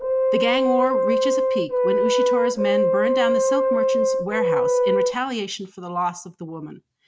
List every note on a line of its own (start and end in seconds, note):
0.00 1.69 C5
1.69 2.55 B4
2.57 4.28 C5
4.29 5.14 B4